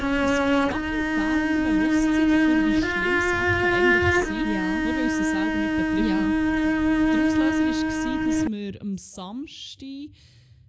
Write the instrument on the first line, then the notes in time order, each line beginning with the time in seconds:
cello
0.00 C#4
0.71 D#4
2.82 F4
4.23 D#4